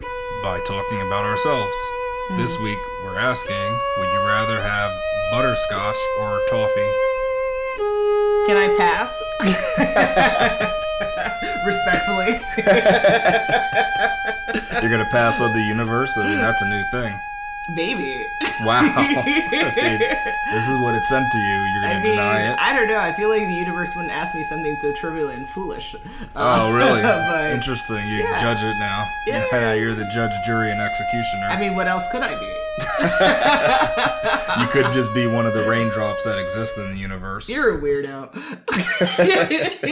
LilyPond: \new Staff \with { instrumentName = "violin" } { \time 4/4 \tempo 4 = 52 b'2. cis''4 | dis''4 c''4.~ c''16 gis'4 dis''16~ | dis''4.~ dis''16 f''4 g''4~ g''16~ | g''8. gis''4 g''4 gis''4~ gis''16~ |
gis''1~ | gis''2. g''4 | gis''2 f''2 | dis''2 cis''2 | }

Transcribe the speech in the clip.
by talking about ourselves. This hmm. week, we're asking Would you rather have butterscotch or toffee? Can I pass? Respectfully. You're going to pass on the universe? I mean, that's a new thing. Maybe. Wow. I mean, this is what it sent to you. You're I going to mean, deny it? I don't know. I feel like the universe wouldn't ask me something so trivial and foolish. oh, uh, really? but- Interesting. You Yeah. judge it now. Yeah. Now you're the judge, jury, and executioner. I mean, what else could I be? You could just be one of the raindrops that exist in the universe. You're a weirdo.